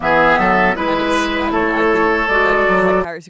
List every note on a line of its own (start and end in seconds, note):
0.00 0.38 E3
0.00 0.75 B3
0.00 0.39 G#4
0.00 0.75 E5
0.38 0.76 F#3
0.38 0.75 A4
0.75 1.50 G#3
0.75 2.27 E4
0.75 1.51 B4
1.50 2.26 A3
1.50 3.03 A4
1.50 2.28 C#5
2.28 2.66 G#3
2.28 3.05 F#4
2.28 3.04 D5
2.68 3.05 F#3